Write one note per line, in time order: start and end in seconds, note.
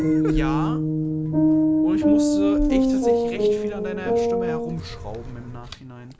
0.00 1.32 D#3
1.32 2.00 D#4
2.01 2.69 D4
2.69 3.02 C4
3.02 3.35 A#3
3.36 4.04 G#3
4.05 4.73 A#3